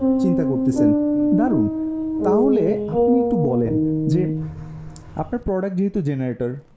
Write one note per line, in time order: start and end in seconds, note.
0.00 0.73 C4
0.75 1.46 D4
1.46 2.20 D#4
2.20 2.92 G#3
2.92 3.65 A#3
3.66 4.39 D#3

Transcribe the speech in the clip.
চিন্তা করতেছেন দারুণ। তাহলে আপনি একটু বলেন যে আপনার প্রোডাক্ট যেহেতু জেনারেটর